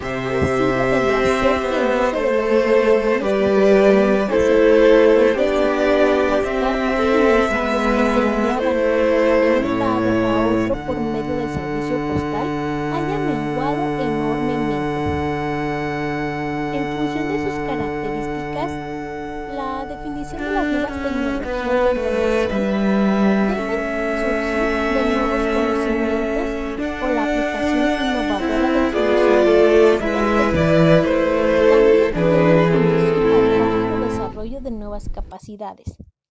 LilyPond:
<<
  \new Staff \with { instrumentName = "violin" } { \time 4/4 \tempo 4 = 56 e''2 c''4 d''4 | c''4 d''4 e''2 | c''4 cis''4 fis''2~ | fis''1~ |
fis''1~ | fis''4 e''2.~ | e''4 fis''2 d''4 | e''8 d''8 c''4 b'8 a'4. | }
  \new Staff \with { instrumentName = "violin" } { \time 4/4 c''2. b'4 | a'4 g'4. a'8 b'4 | a'1~ | a'1~ |
a'1 | b'2 a'2~ | a'2. gis'8 a'8 | b'4. a'8 gis'4 e'4 | }
  \new Staff \with { instrumentName = "viola" } { \time 4/4 g'2 a'4 g'4 | e'4 d'4 c'4 b4 | e'2 d'2~ | d'1~ |
d'1~ | d'2 cis'2~ | cis'4 d'4. e'8 f'4 | e'2 d'8 c'4. | }
  \new Staff \with { instrumentName = "cello" } { \time 4/4 c4 c'8 b8 a4 g4 | a4 b4 c'4 gis4 | a4 a,4 d2~ | d1~ |
d2. d'8 cis'8 | b8 a8 g4 a2~ | a4 d'4. c'8 b8 a8 | gis8 e8 a4 e4 a,4 | }
>>